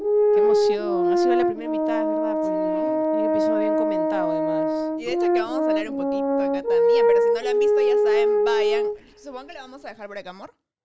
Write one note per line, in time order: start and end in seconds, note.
0.00 0.78 G#4
0.78 1.54 F4
1.54 5.05 D#4
5.06 5.45 F4
5.45 5.84 D#4
5.85 6.63 C#4
6.63 7.41 A#4
7.41 8.96 G#4